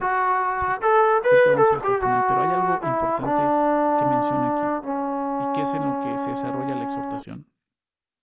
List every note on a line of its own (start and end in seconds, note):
0.00 0.81 F#4
0.81 1.22 A4
1.24 1.57 B4
1.57 1.77 A4
1.83 2.01 G4
2.01 2.81 F#4
2.81 3.22 E4
3.25 4.82 D4
4.82 7.23 C#4